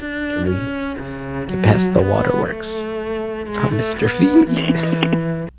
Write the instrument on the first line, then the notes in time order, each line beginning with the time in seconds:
cello
0.00 D4
0.46 C#4
0.99 C#3
1.47 F#3
2.02 B3
2.46 A3
3.46 G#3
3.71 A3
3.97 B3
4.46 E3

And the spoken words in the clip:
can we get past the waterworks? Ah, oh, Mr. Feeney.